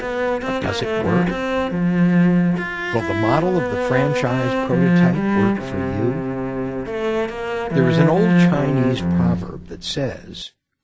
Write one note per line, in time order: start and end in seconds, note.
0.00 0.41 B3
0.41 0.63 C4
0.64 0.83 A#3
0.83 1.05 A3
1.05 1.26 F3
1.29 1.70 C4
1.70 2.56 F3
2.57 2.99 F4
2.99 3.41 E4
3.41 4.26 B3
4.26 4.69 C4
4.71 5.14 F3
5.14 5.56 G3
5.58 6.86 C3
6.86 7.29 A3
7.29 7.70 A#3
7.70 8.13 E3
8.14 8.54 F3
8.54 8.96 C3
8.99 9.41 F2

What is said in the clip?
But does it work? Will the model of the franchise prototype work for you? There is an old Chinese proverb that says,